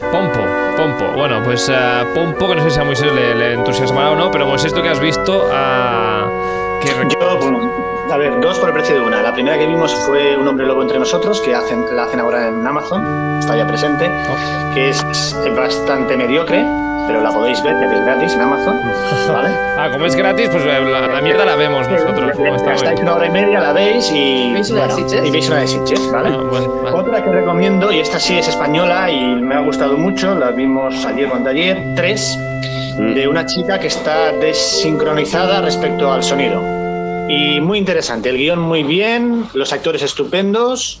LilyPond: <<
  \new Staff \with { instrumentName = "trumpet" } { \time 4/4 \tempo 4 = 51 b'4 cis''4 d''4 fis''4 | e''8 d''8 cis''2 d''4 | b'4 cis''2 d''4~ | d''4 e''4 fis''4 g''4~ |
g''4 e''4 fis''4 g''4~ | g''4 e''2 f''4~ | f''4 e''2.~ | e''2 f''2 | }
  \new Staff \with { instrumentName = "horn" } { \time 4/4 fis'2. b'4~ | b'4 ais'2 b'4 | fis'8 gis'8 a'2.~ | a'2. g'4 |
b'4 c''2 b'4~ | b'4 g'2 a'4 | g'1~ | g'4 c''8 ais'8 a'2 | }
  \new Staff \with { instrumentName = "trombone" } { \time 4/4 d'4 cis'4 b8 cis'8 d'4 | cis'8 b8 fis'2. | d'4 e'2 fis'4~ | fis'4 cis'4 d'2 |
g'2 a'4 d'4~ | d'4 c'2. | d'4 c'2.~ | c'1 | }
  \new Staff \with { instrumentName = "tuba" } { \time 4/4 b4 ais4 b8 a8 g4~ | g4 fis2 b4~ | b4 a2 d4~ | d4 a4 d'4 b4 |
g4 c'4 a4 g4~ | g4 c4 c'8 b8 a4 | b4 c'2 c4 | c'8 b8 a8 g8 f2 | }
>>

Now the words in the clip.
Pompo, Pompo. Bueno, pues ah, Pompo, que no sé si a Moisés le, le entusiasmará o no, pero Moisés, tú que has visto, ¿qué rec- Yo, bueno, a ver, dos por el precio de una. La primera que vimos fue Un hombre lobo entre nosotros, que hacen, la hacen ahora en Amazon, está ya presente, Oh. que es bastante mediocre, pero la podéis ver, ya que es gratis en Amazon, ¿vale? Ah, como es gratis, pues eh, la, la mierda la vemos nosotros. Le- ¿no? Está muy Gastáis bien. una hora y media, la veis y. ¿Veis una de bueno, Sitges? Y veis una de Sitges, ¿vale? Ah, bueno, vale. Otra que recomiendo, y esta sí es española y me ha gustado mucho, la vimos ayer o anteayer, tres, Mm. de una chica que está desincronizada respecto al sonido. Y muy interesante, el guion muy bien, los actores estupendos.